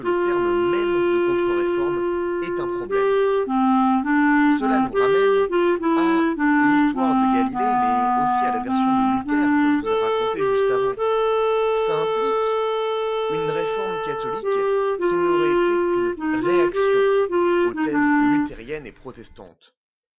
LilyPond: \new Staff \with { instrumentName = "clarinet" } { \time 4/4 \tempo 4 = 104 f'1~ | f'4 g'4 c'4 d'4 | c'8 g'4 f'8 e'4 d'4 | c'4 b2 c'4 |
d'4 a'4 g'4 a'4~ | a'1~ | a'4 g'4 f'2 | dis'8 f'8 g'4 f'8. dis'16 d'4 | }